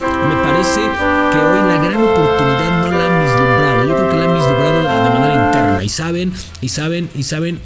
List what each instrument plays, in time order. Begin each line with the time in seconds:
0.00 bassoon C4, clarinet E4, oboe G4, flute C5
0.97 bassoon B3, clarinet D4, flute D5
1.91 bassoon A3, clarinet A4, oboe C5, flute F5
2.91 bassoon B3, clarinet G4, oboe D5
3.86 bassoon C4, oboe C5, flute E5
4.37 bassoon B3
4.82 bassoon A3, clarinet C4, flute F5
5.29 clarinet D4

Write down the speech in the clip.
Me parece que hoy la gran oportunidad no la han vislumbrado. Yo creo que la han vislumbrado de manera interna y saben, y saben, y saben